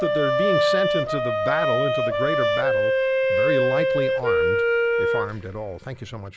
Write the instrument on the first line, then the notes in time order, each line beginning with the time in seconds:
clarinet
0.00 D5
1.06 D#5
2.10 D5
2.63 C5
4.22 A#4